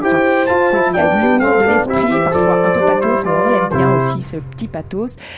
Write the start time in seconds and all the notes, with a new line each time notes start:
0.00 E4 G4 C5 G5
0.46 F4 A5
0.72 E4
0.93 B3 D4 D5 G5
1.19 G3 B4
1.39 A3 C4 A4 F5
1.64 B3 D4
1.84 C4 E4 G4 E5
2.08 E3 G4 C5
2.30 F3 A4 D5
2.78 G3 D4
3.01 E4 C5
3.24 F4 B4 D5
3.70 C3 E4 G4 C5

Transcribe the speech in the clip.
Enfin, il y a de l'humour, de l'esprit, parfois un peu pathos, mais on l'aime bien aussi, ce petit pathos.